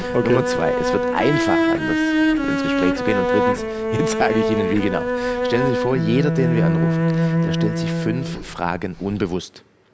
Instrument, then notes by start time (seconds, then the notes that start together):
cello
0.00 B3
1.17 E4
1.77 D#4
2.37 C#4
2.95 B3
3.56 A3
4.78 B3
5.93 E3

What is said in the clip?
Okay. Nummer zwei, es wird einfach anders ins Gespräch zu gehen. Und drittens, jetzt sage ich Ihnen wie genau. Stellen Sie sich vor, jeder, den wir anrufen, der stellt sich fünf Fragen unbewusst.